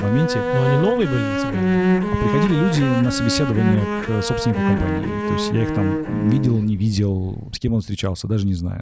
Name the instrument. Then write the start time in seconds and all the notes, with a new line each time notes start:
cello
0.00 B3
1.03 C#4
1.53 F#3
2.02 G#3
2.50 A#3
2.80 C4
3.04 C#4
3.56 F#3
3.78 G#3
4.04 A#3
4.54 G3
4.77 D#3
5.05 G#3
5.54 D#3
6.06 G#2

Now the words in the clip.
моменте. Но они новые были для тебя? А приходили люди на собеседование к собственнику компании. То есть я их там видел, не видел, с кем он встречался, даже не знаю.